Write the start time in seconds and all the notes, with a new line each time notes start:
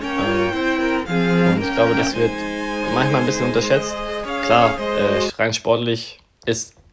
0.00 A#3 C#4 C#5 G5
0.25 F4
0.51 C4 E4 C5
0.78 A#4
1.05 F3 C4 G#4 F5
1.56 A#3 C#4 A#4 G5
2.11 G#3 D#4 C5 G#5
3.70 G#4 D#5
4.23 C#4 C#5 F5
4.76 G#3 C5 D#5
5.04 F#4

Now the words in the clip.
Ähm, und ich glaube, das wird manchmal ein bisschen unterschätzt. Klar, äh, rein sportlich ist,